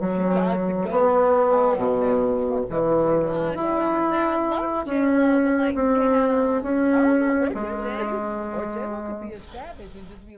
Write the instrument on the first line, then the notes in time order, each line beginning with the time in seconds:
bassoon
0.00 F#3
0.91 B3
1.76 B2
2.69 E3
3.54 E4
4.85 C#4
5.74 C4
6.62 C#4
7.54 G#3